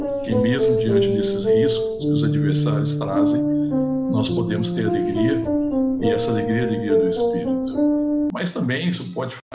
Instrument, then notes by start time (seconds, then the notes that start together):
tuba
0.00 C#4
0.31 B3
0.57 A3
0.88 G3
1.43 A3
2.00 D3
3.12 D4
3.70 C4
4.28 F3
4.85 F4
5.15 E4
5.44 D4
5.70 C4
6.02 A#3
6.88 A3
7.16 A#3
7.44 C4
7.74 D4